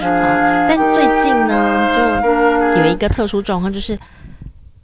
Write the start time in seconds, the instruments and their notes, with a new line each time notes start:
0.00 bassoon F3, clarinet D4, oboe G#4, flute F5
0.75 bassoon D#3, clarinet D#4, oboe G4, flute G5
1.47 bassoon G#3, oboe C5, flute F5
2.21 bassoon A#3, clarinet D4, oboe A#4
2.59 oboe G#4